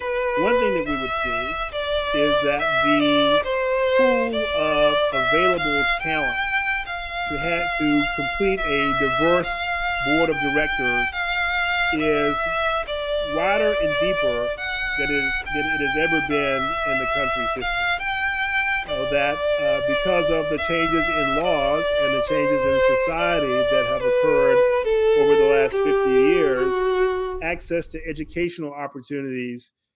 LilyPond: \new Staff \with { instrumentName = "violin" } { \time 4/4 \tempo 4 = 70 b'4 e''4 d''4 e''8 d''8 | c''4 d''4 e''8 f''8 g''4 | f''2 e''4 f''4 | g''4 f''4 e''4 d''4~ |
d''4 fis''4 g''4 e''4~ | e''8 f''8 g''4 d''2 | e''4 d''4 c''4 d''4 | b'4 a'4 g'4 fis'4 | }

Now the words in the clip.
one thing that we would see is that the pool of available talent to have to complete a diverse board of directors is wider and deeper than it, is, than it has ever been in the country's history. You know, that uh, because of the changes in laws and the changes in society that have occurred over the last 50 years, access to educational opportunities